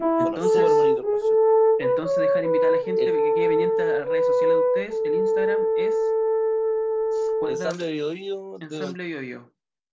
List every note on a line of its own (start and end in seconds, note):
0.00 0.39 E4
0.40 1.01 A4
1.02 1.21 G#4
1.21 1.81 A4
1.81 2.01 B4
2.02 2.43 C#5
2.43 2.83 B4
2.83 4.04 A4
4.04 4.85 B4
4.88 7.70 A4